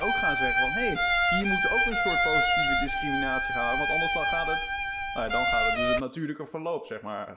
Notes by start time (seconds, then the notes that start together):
0.00 G5
0.94 F5
1.44 G5
1.91 F5
2.87 G5
5.29 F5
5.75 D#5